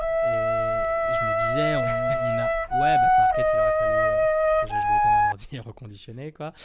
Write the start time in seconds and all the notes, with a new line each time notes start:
0.00 E5
2.68 F#5
3.32 D#5
4.69 G#5